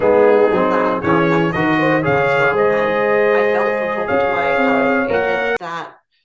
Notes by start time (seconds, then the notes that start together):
0.00 G#3 B3 D#4 G#4
0.51 F#3 C4
1.00 E3 C#4 G#4 C#5
1.52 D#3 F#4 A#4 D#5
1.79 C5
2.02 C#3 G#4 C#5 F5
2.53 G#3 C5 D#5
4.05 C#4 C#5 F5
4.57 C4
5.08 A#3 A#4 F#5